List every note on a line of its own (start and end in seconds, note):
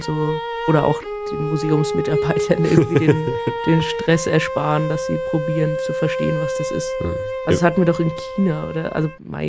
0.00 1.02 A#4
1.03 3.06 G#4
3.06 4.08 A#4
4.10 9.18 C5